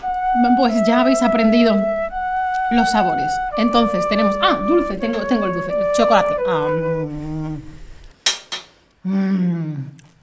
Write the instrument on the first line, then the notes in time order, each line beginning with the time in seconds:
flute
0.00 F#5
0.68 E5
2.09 F#5
3.51 D5
4.99 C#5
5.68 D5
6.37 B4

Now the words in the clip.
pues ya habéis aprendido los sabores. Entonces tenemos, ah, dulce, tengo, tengo el dulce, el chocolate. Mm.